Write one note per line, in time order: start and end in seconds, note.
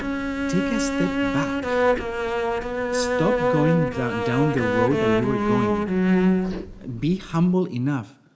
0.00 1.63 C#4
1.63 1.95 B3
1.99 2.62 A#3
2.62 3.92 B3
3.92 4.57 A#3
4.59 4.91 B3
4.91 5.23 A3
5.23 5.86 G#3
5.86 6.52 F#3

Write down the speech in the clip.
take a step back, stop going down, down the road that you were going. Be humble enough